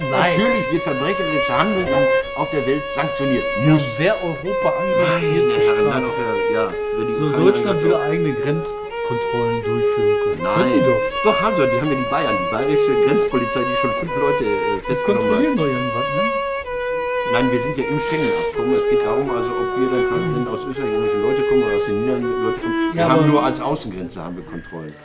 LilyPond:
\new Staff \with { instrumentName = "violin" } { \time 4/4 \tempo 4 = 81 c''4 cis''4. c''8 cis''4~ | cis''2 c''4 gis'4 | ais'4 gis'2. | ais'4 gis'4 c''4 cis''8 c''8 |
cis''4 gis'4 cis''4 b'8 ais'8 | b'4 cis''4. b'4. | ais'4 gis'4 fis'2 | gis'2 fis'8 e'8 dis'4 | }